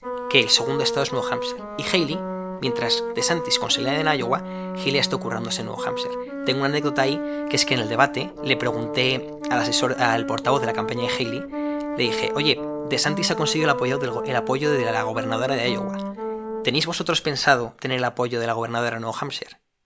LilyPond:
\new Staff \with { instrumentName = "bassoon" } { \time 4/4 \tempo 4 = 115 b4 ais4 b4 gis4 | fis4 ais4 b4 cis'4 | fis2. b4 | cis'4 d'2. |
d2 d'4 cis'4 | a4 b8 cis'8 d'4 a4 | d4 g8 a8 b4 a4 | b4 c'4 g4 a4 | }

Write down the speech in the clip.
Que el segundo estado es Nuevo Hampshire. Y Haley, mientras DeSantis consolida en Iowa, Haley está ocurrándose en Nuevo Hampshire. Tengo una anécdota ahí, que es que en el debate le pregunté al asesor, al portavoz de la campaña de Haley, le dije, oye, DeSantis ha conseguido el apoyo, el apoyo de la gobernadora de Iowa. ¿Tenéis vosotros pensado tener el apoyo de la gobernadora de Nuevo Hampshire?